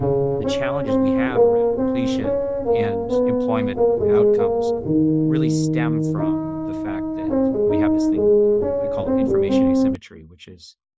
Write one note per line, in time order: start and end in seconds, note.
0.00 0.43 C#3
0.43 0.87 C#4
0.87 1.31 C4
1.34 1.77 A#3
1.77 2.21 C4
2.22 2.65 C#4
2.65 3.09 A#3
3.09 3.75 B3
3.77 3.99 A#3
3.99 4.38 G#3
4.38 4.82 A#3
4.85 6.17 D#3
6.18 7.29 D#4
7.30 7.52 C4
7.52 7.69 G#3
7.69 8.13 D#4
8.16 8.60 G#3
8.61 9.05 C#4
9.06 9.28 C4
9.28 9.48 G3
9.48 9.92 C4